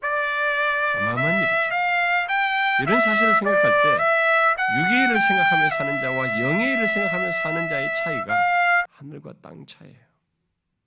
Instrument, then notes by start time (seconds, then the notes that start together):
trumpet
0.02 D5
1.16 E5
1.70 F5
2.28 G5
2.85 E5
3.44 D5
3.98 E5
4.57 F#5
5.15 G5
5.70 E5
8.28 F5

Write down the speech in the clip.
어마어마한 일이죠. 이런 사실을 생각할 때 육의 일을 생각하며 사는 자와 영의 일을 생각하며 사는 자의 차이가 하늘과 땅 차이예요.